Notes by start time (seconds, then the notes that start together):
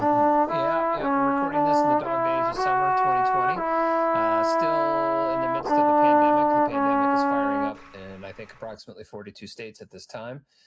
0.00 D4
0.48 E4
1.00 C#4
1.51 D4
2.04 E4
2.56 F#4
3.56 E4
5.68 D4
6.71 C#4